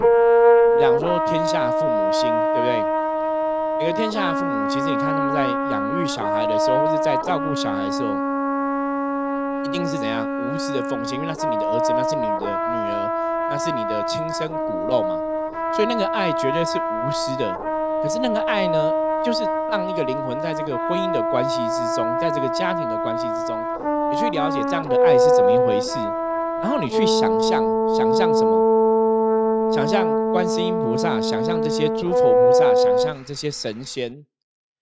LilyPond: \new Staff \with { instrumentName = "trombone" } { \time 4/4 \tempo 4 = 58 ais4 dis'2. | cis'2 dis'4 cis'4~ | cis'2. dis'4 | e'2 dis'4 e'4~ |
e'4 dis'2. | e'2. d'8 cis'8 | b4 e'4 a2~ | a2. b4 | }